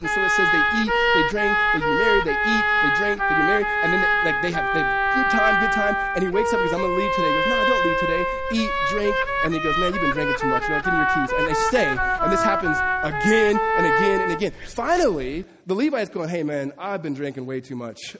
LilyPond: \new Staff \with { instrumentName = "oboe" } { \time 4/4 \tempo 4 = 133 gis'2 ais'4 gis'4 | ais'4 gis'2 g'4 | gis'2 g'2~ | g'2 ais'4 c''4~ |
c''2. cis''4 | c''8 cis''8 dis''4 cis''8 b'8 a'8 gis'8 | fis'4 b'8 a'8 gis'8 fis'8 e'4 | fis'4 gis'4 a'2 | }